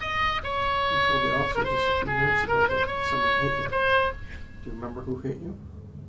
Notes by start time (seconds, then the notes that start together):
0.00 D#5
0.43 C#5
1.55 A#4
1.64 C5
2.06 G#4
2.48 A#4
2.68 C5
2.86 C#5
3.71 C5